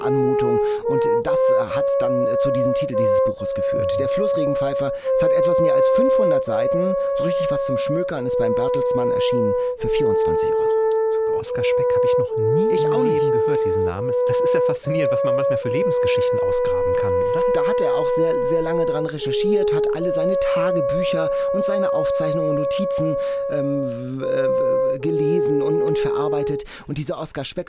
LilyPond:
\new Staff \with { instrumentName = "horn" } { \time 4/4 \tempo 4 = 72 gis'4 ais'8 c''8 cis''4. c''8 | cis''2 c''4.~ c''16 cis''16~ | cis''4.~ cis''16 b'2 a'16~ | a'4.~ a'16 b'4 a'4~ a'16~ |
a'8. b'4 cis''4 b'4~ b'16~ | b'2. gis'4 | cis''1~ | cis''4 c''4 gis'2 | }